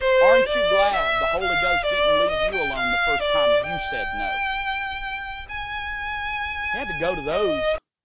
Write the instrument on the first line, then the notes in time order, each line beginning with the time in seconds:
violin
0.00 C5
0.46 D5
0.92 E5
1.41 F5
1.83 D5
2.28 D#5
2.52 G5
2.76 F5
3.20 D5
3.63 G5
5.48 G#5
7.31 D#5